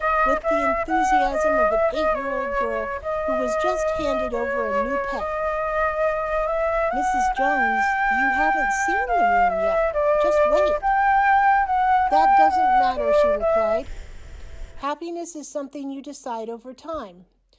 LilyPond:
\new Staff \with { instrumentName = "flute" } { \time 4/4 \tempo 4 = 139 dis''4 e''4 fis''4 dis''4 | e''8 dis''8 cis''2 dis''4~ | dis''2 cis''2 | dis''2. e''4 |
fis''4 g''2.~ | g''4 f''4 e''4 d''4~ | d''4 g''2 fis''4 | g''4 fis''4 d''4 e''4 | }